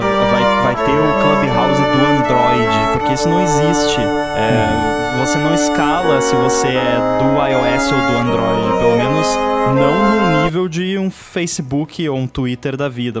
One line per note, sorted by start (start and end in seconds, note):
0.00 0.75 G3
0.00 0.37 G4
0.00 0.75 A#4
0.00 0.75 D5
0.38 0.73 F4
0.73 1.12 A3
0.73 1.48 E4
0.73 5.97 A4
0.73 1.47 C#5
1.12 1.49 G3
1.47 1.88 F#3
1.47 2.62 D4
1.47 2.22 D5
1.88 2.25 D3
2.24 3.00 A3
2.24 2.99 E5
2.62 2.99 C#4
2.99 5.23 D3
2.99 5.99 D4
2.99 7.49 F#5
5.23 5.98 D4
5.97 6.72 A#3
5.97 6.73 C#4
5.97 6.72 F#4
6.72 7.47 C4
6.72 7.85 D#4
6.72 8.24 G#4
7.49 8.25 C#4
7.49 8.24 F5
7.85 8.60 C#4
8.25 8.99 F#3
8.25 8.97 A#4
8.25 9.75 D#5
8.62 8.81 C4
8.81 8.99 A#3
8.97 9.73 G#3
8.97 10.49 C4
8.97 9.72 G#4
9.73 10.48 A3
9.73 10.49 C5
9.73 10.49 F5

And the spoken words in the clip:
vai, vai ter o Clubhouse do Android porque isso não existe. É, uhum. Você não escala se você é do iOS ou do Android, pelo menos não no nível de um Facebook ou um Twitter da vida.